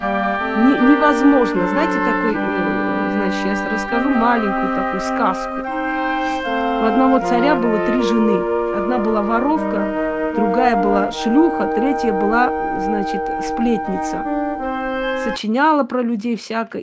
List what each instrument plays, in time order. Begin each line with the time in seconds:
0.00 bassoon G3, clarinet A#3, oboe G4, flute D5
0.38 bassoon A3, clarinet C4
0.76 bassoon A#3, clarinet D4
1.54 bassoon F#3, oboe A4, flute C5
2.32 bassoon G3, oboe G4, flute B4
3.88 clarinet C4, bassoon C4, flute D#5
5.63 clarinet D#4, oboe C5, flute G5
6.43 bassoon A3, clarinet C4, flute F5
7.19 bassoon F3, clarinet F4, oboe A#4
7.60 oboe A4, flute D#5
7.96 bassoon A#3, oboe A#4, flute D5
8.77 bassoon G#3
9.52 bassoon G3, clarinet D#4, flute D#5
9.92 bassoon D#3
10.31 bassoon A#3, flute F5
10.72 clarinet D4
11.08 bassoon D#3, clarinet D#4, flute G5
13.82 bassoon D#4
14.23 bassoon D4
14.58 bassoon C4, oboe C5
15.00 flute G#5